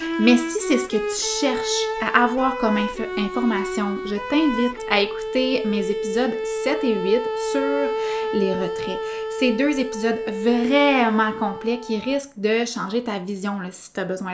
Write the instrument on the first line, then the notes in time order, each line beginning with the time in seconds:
violin
0.00 E4
0.59 F#4
0.89 G#4
1.21 A4
2.37 B4
2.95 F#4
4.15 B4
4.76 A4